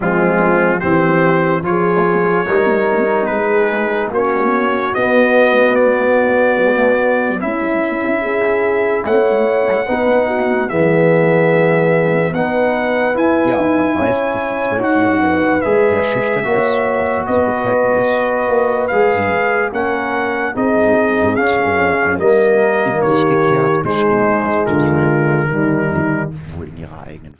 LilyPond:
<<
  \new Staff \with { instrumentName = "trumpet" } { \time 4/4 \tempo 4 = 73 f'4 c''4 cis''2 | b'4 cis''4 dis''4 d''4~ | d''4 e''2 fis''4~ | fis''4 e''2 fis''4 |
gis''2 fis''4 e''4~ | e''4 dis''2 f''4 | fis''4 dis''4 f''4 dis''4 | cis''4 c''4 ais'2 | }
  \new Staff \with { instrumentName = "horn" } { \time 4/4 c'4 g'4 gis'4 ais'4 | gis'4 fis'2.~ | fis'4 e'4 gis'4 cis''4 | b'8 fis'8 gis'2 b'4~ |
b'4 cis''4. b'4. | cis''4 b'2. | ais'4 gis'2 ais'4 | g'4 dis'4 f'4 dis'4 | }
  \new Staff \with { instrumentName = "trombone" } { \time 4/4 gis4 c'4 f'4 dis'4~ | dis'4 cis'4 b2~ | b4 e'2. | dis'4 b2 dis'4 |
e'2 fis'4 gis'4 | fis'2. gis'4 | cis'4 dis'4 cis'4 ais4~ | ais4 gis2 g4 | }
  \new Staff \with { instrumentName = "tuba" } { \time 4/4 f4 e4 f4 g4 | gis4 ais4 b2~ | b4 cis'2 a4 | b4 e2 b4 |
e'8 dis'8 cis'4 dis'4 gis4 | ais4 b4. ais8 gis4 | ais4 c'4 cis'4 g4 | dis4 gis4 d4 dis4 | }
>>